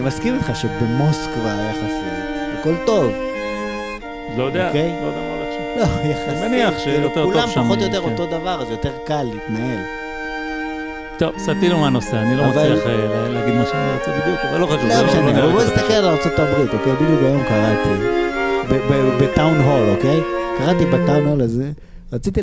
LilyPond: <<
  \new Staff \with { instrumentName = "violin" } { \time 4/4 \tempo 4 = 90 g''1~ | g''4 gis''4 f''2~ | f''1~ | f''2 g''2~ |
g''4 ais''4 gis''4 dis''4 | f''4 g''4 gis''4 fis''4 | f''4 dis''4 gis''4 f''4 | dis''4 f''8 dis''8 cis''4 c''4 | }
  \new Staff \with { instrumentName = "violin" } { \time 4/4 ais'1 | c''2 ais'2~ | ais'1~ | ais'1~ |
ais'2 c''2 | cis''2 c''4 dis''4 | cis''8 c''8 ais'4 c''8 gis'4 ais'8 | c''2~ c''8 ais'4 a'8 | }
  \new Staff \with { instrumentName = "viola" } { \time 4/4 dis'1~ | dis'2 d'2~ | d'1~ | d'2 dis'2~ |
dis'2. gis'4~ | gis'4 ais'4 dis'4 gis'4~ | gis'4 g'8 f'8 dis'4 f'8 g'8 | gis'8 fis'8 f'2. | }
  \new Staff \with { instrumentName = "cello" } { \time 4/4 dis2 dis'4 d'4 | c'4 gis4 ais2~ | ais1~ | ais2 dis'2~ |
dis'4 g4 gis2 | cis'8 c'8 ais4 gis4 c'4 | cis'2 c'4 cis'4 | gis4 a4 ais4 f4 | }
>>